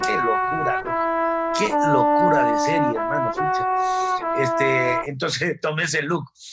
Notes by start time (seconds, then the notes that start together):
0.00 F#4
0.85 E4
1.69 D4
2.95 E4
3.36 F#4
4.21 E4